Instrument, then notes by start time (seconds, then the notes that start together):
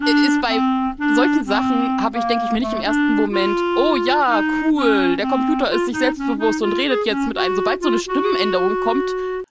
clarinet
0.00 D4
0.47 C4
0.97 D4
1.45 C4
2.12 A#3
2.60 A3
2.85 D4
3.30 F4
4.27 D#4
4.74 C#4
5.19 C4
5.68 F4
5.90 D#4
6.15 C#4
6.37 D#4
6.60 F4
6.86 G#4
7.07 C#4
7.33 F#4
7.78 F4
8.06 F#4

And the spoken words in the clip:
ist bei solchen Sachen habe ich, denke ich mir nicht im ersten Moment, oh ja, cool, der Computer ist sich selbstbewusst und redet jetzt mit einem. Sobald so eine Stimmenänderung kommt,